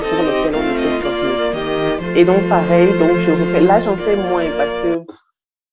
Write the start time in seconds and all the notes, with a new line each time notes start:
0.00 C4 D#4 A4 D#5
0.24 G4
0.51 A3 C4 F4 F5
0.77 D#5
1.00 A#3 D5
1.53 D#3 G4 D#5
1.98 F3 A3 F4 C5
3.98 A#3 D5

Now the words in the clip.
pour lesquelles on était formé. Et donc, pareil, donc je refais. Là, j'en fais moins parce que